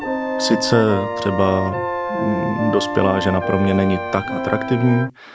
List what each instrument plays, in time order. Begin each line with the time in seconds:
0.00 tuba C4, trombone D#4, horn C5, trumpet A5
0.86 tuba A#3, trombone F4, horn D5, trumpet A#5
1.70 tuba F4, horn C5, trumpet A5
2.14 tuba E4
2.55 tuba D4, horn D5
2.98 tuba C4
3.40 tuba A#3, trumpet G5
4.24 tuba C4, trombone E4, horn C5
4.67 horn A#4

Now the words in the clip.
sice třeba mm, dospělá žena pro mě není tak atraktivní,